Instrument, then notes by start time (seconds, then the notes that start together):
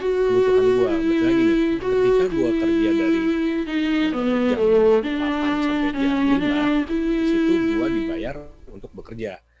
viola
0.00 F#4
0.88 E4
1.81 F#4
2.31 E4
3.66 D#4
4.12 B3
4.56 A3
5.03 D4
5.94 C#4
6.39 D4
6.88 E4